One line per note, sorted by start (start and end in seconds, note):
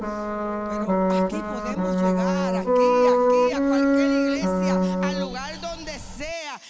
0.00 0.86 G#3
0.86 1.30 F#3
1.30 1.74 G#3
1.75 2.63 F#3
2.63 3.50 B3
3.50 4.38 C#4
4.40 5.28 F#3